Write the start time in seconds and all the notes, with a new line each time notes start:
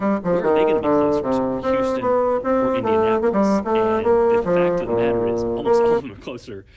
0.00 G3
0.23 F3
0.42 D#3
0.81 D3
1.22 C3
1.62 C4
2.00 B3
2.43 C4
2.82 A3
3.21 A#3
3.32 G3
3.64 A3
4.02 A#3
4.44 F3
4.85 A#2
5.64 A#3